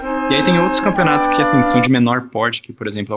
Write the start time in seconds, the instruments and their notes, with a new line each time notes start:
0.00 bassoon C4, clarinet D#4, oboe C5, flute G#5
0.95 bassoon B3, clarinet D4, oboe D5, flute G5
1.39 flute F5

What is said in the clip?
E aí tem outros campeonatos que assim são de menor porte, que por exemplo é